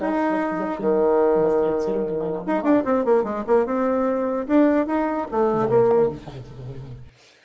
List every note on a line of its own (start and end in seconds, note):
0.00 0.80 D#4
0.80 2.42 D#3
2.46 2.63 D#4
2.63 2.83 D4
2.84 3.04 C4
3.05 3.23 A#3
3.23 3.44 G#3
3.47 3.65 A#3
3.65 4.46 C4
4.47 4.86 D4
4.86 5.27 D#4
5.31 5.68 A3
5.68 6.09 A#3